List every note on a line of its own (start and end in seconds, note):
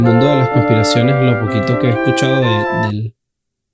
0.00 0.49 F4
0.00 1.00 A4
0.00 0.48 C5
0.00 1.46 F5
0.48 0.99 D4
0.48 1.45 D5
0.99 1.46 B3
0.99 2.43 G4
1.46 1.70 C4
1.46 2.90 C5
1.46 1.82 E5
1.71 1.93 D4
1.84 1.95 F5
1.93 2.41 E4
1.93 2.41 G5
2.41 2.65 F4
2.41 2.90 F4
2.41 2.89 A5
2.65 2.89 E4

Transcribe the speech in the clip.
mundo de las conspiraciones, lo poquito que he escuchado de- del,